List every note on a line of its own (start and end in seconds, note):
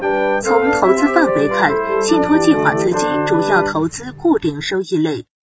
0.00 0.41 G3
0.00 0.42 D4
0.00 0.44 B4
0.00 0.42 G5
0.42 0.62 A3
0.42 0.64 C4
0.42 0.83 A4
0.42 0.82 F5
0.62 0.82 B3
0.62 0.85 D4
0.82 1.25 C4
0.82 0.95 E4
0.82 1.04 G4
0.82 1.24 E5
0.96 1.05 F4
1.05 1.47 G4
1.05 1.47 C5
1.25 1.66 G3
1.25 1.67 D5
1.47 1.67 F4
1.47 1.67 B4
1.67 1.87 A3
1.67 2.07 E4
1.67 2.30 A4
1.67 2.07 C5
1.87 2.08 G3
2.07 2.30 F3
2.07 2.49 D4
2.07 2.90 D5
2.30 2.50 E3
2.30 2.49 G4
2.49 2.71 D3
2.49 2.91 A3
2.49 2.70 F#4
2.71 2.90 E3
2.71 2.91 G4
2.90 3.10 F#3
2.90 3.75 D4
2.90 3.11 A4
2.90 3.32 C5
3.10 3.30 D3
3.10 3.31 F#4
3.32 3.75 G3
3.32 3.76 G4
3.32 3.73 B4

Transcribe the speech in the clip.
从投资范围看，信托计划资金主要投资固定收益类。